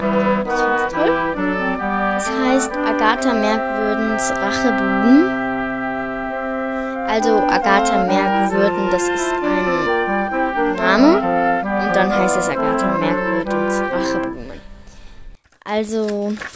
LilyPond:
<<
  \new Staff \with { instrumentName = "flute" } { \time 4/4 \tempo 4 = 134 e'4 b'2 d''4~ | d''2. e''4~ | e''1~ | e''2.~ e''8 f''8 |
g''4 f''4 g''4 a''4~ | a''2 g''2 | e''4 f''4 d''2 | c''2 b'4 c''4 | }
  \new Staff \with { instrumentName = "oboe" } { \time 4/4 b4 fis'4 g'4 a'4 | g'4. fis'8 g'2~ | g'1~ | g'1~ |
g'4 c''4 ais'4 a'8 ais'8 | c''4 d''2 g'4 | c''8 ais'8 a'4 g'4 f'4 | e'4 a'4 g'2 | }
  \new Staff \with { instrumentName = "clarinet" } { \time 4/4 g4 b4 e'4 d'8 c'8 | b4 c'4 d'4 c'4~ | c'1~ | c'1 |
d'4 c'4 d'8 e'8 f'4~ | f'2. e'8 d'8 | c'2 b2 | c'4 d'8 e'8 f'4 e'4 | }
  \new Staff \with { instrumentName = "bassoon" } { \time 4/4 e4 dis4 e4 fis4 | g4 a4 b4 c'4~ | c'4 c2.~ | c2 c'2 |
b4 a4 g4 f4 | f'8 e'8 d'8 c'8 ais8 g8 c'8 ais8 | a8 g8 f4 g8 f8 e4 | a8 g8 fis4 g4 c4 | }
>>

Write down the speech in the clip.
Also ich finde es toll. Es heißt Agatha Merkwürdens Racheblumen. Also Agatha Merkwürden, das ist ein Name. Und dann heißt es Agatha Merkwürdens Racheblumen. Also,